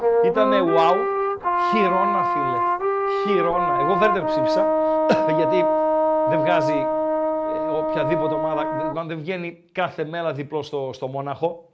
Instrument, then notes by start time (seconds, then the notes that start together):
trombone
0.00 A#3
0.33 C4
0.66 G4
1.44 F4
2.79 G4
3.52 F4
4.19 D#4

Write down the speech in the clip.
ήταν wow. Χιρόνα, φίλε. Χιρόνα. Εγώ Βέρντερ ψήφισα, γιατί δεν βγάζει ε, οποιαδήποτε ομάδα, δεν δεν βγαίνει κάθε μέρα διπλό στο, στο Μόναχο.